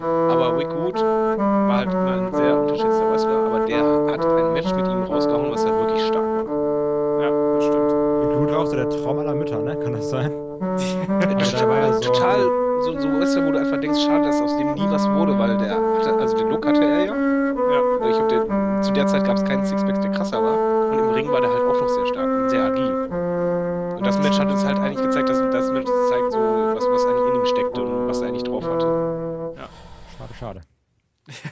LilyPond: \new Staff \with { instrumentName = "bassoon" } { \time 4/4 \tempo 4 = 65 e4 a8 g8 fis8 d8 a4 | d8 e8 fis8 d8 a4 d4~ | d2.~ d8 fis8 | g8 a8 b4 cis'4 d'4 |
g4 a4 d'8 cis'8 b8 a8 | g2 a4 b4 | c'4 f4 g4 c'4 | b8 a8 b4 b,4 e4 | }